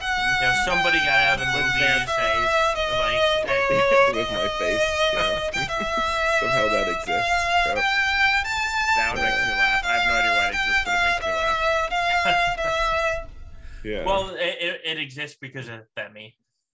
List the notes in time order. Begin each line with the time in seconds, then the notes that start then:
0.00 F#5
0.69 G5
1.37 F#5
2.07 E5
2.75 D#5
3.47 C#5
4.13 D#5
5.53 G5
5.68 E5
7.06 F5
7.75 G5
8.44 A5
9.16 G5
9.82 F5
10.52 G5
10.85 F5
11.21 E5
11.90 F5
12.57 E5